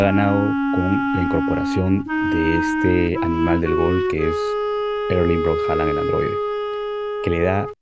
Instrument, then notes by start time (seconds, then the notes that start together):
clarinet
0.00 C#4
2.05 D#4
3.11 E4
3.62 F#4
4.15 G#4